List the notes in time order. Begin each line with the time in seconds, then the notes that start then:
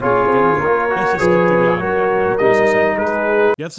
0.00 C#4 F4 G#4 C#5
0.26 C4
0.58 A#3 A#4
0.89 F#4
1.19 F3 G#4 B4
1.79 F#3 F#4 A#4
2.37 G3 D#4 D#5
2.95 G#3 G#4 B4